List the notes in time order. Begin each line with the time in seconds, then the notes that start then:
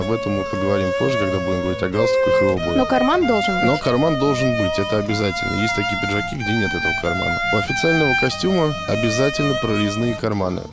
0.00 C#5
1.92 C5
2.56 D#5
3.21 F5
3.82 D#5
5.07 F5
6.39 G5
7.04 F5
7.67 G5
8.29 D#5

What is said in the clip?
об этом мы поговорим позже, когда будем говорить о галстуках и обуви. Но карман должен быть. Но карман должен быть, это обязательно. Есть такие пиджаки, где нет этого кармана. У официального костюма обязательно прорезные карманы,